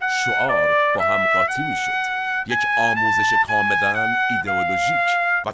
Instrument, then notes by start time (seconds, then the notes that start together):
trumpet
0.00 F#5
0.48 D5
0.98 E5
1.47 F#5
2.48 G#5
2.95 A5
3.47 G#5
3.94 F#5
4.46 F5